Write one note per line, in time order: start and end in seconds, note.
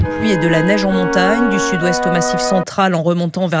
0.00 0.90 G#3
0.00 0.87 D#4
0.00 0.87 G#4
0.00 0.88 B4
0.87 1.78 A#3
0.87 1.76 C#4
0.87 2.63 F#4
0.87 1.76 C#5
1.77 2.63 B3
1.77 2.63 D#5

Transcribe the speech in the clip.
pluie et de la neige en montagne, du sud-ouest au massif central en remontant vers